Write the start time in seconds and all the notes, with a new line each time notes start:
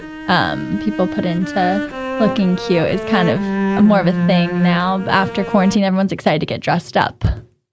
0.00 D#4
1.42 D4
1.90 C4
2.39 A#3
2.91 A3
3.36 G3
3.83 F3
4.81 A#3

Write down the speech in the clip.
um people put into looking cute is kind of more of a thing now. After quarantine, everyone's excited to get dressed up.